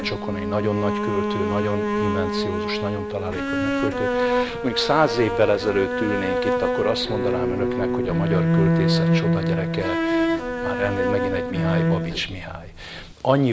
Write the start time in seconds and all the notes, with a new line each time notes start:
0.00 G#3
3.35 C#4
3.91 B3
4.47 A#3
5.59 B3
7.08 B2
8.08 E3
9.81 E4
10.38 B3
11.53 E3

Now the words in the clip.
Csokonai nagyon nagy költő, nagyon invenciózus, nagyon találékony nagy költő. Mondjuk száz évvel ezelőtt ülnénk itt, akkor azt mondanám önöknek, hogy a magyar költészet csoda gyereke már elnéz megint egy Mihály, Babics Mihály annyi